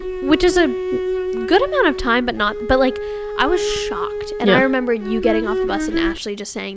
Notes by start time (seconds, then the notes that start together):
0.00 F#4
2.35 G#4
5.00 F#4
5.23 E4
5.45 F#4
5.69 D#4
5.91 E4